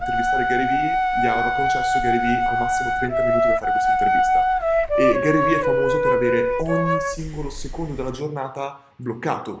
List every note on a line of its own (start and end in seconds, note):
0.00 3.08 F#5
3.08 3.59 E5
3.60 4.60 F#5
4.60 4.86 E5
4.89 5.13 D5
5.13 5.62 C#5
5.62 6.64 B4
6.66 7.18 C#5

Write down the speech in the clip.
intervistare Gary Vee, gli aveva concesso Gary Vee al massimo 30 minuti per fare questa intervista. E Gary Vee è famoso per avere ogni singolo secondo della giornata bloccato.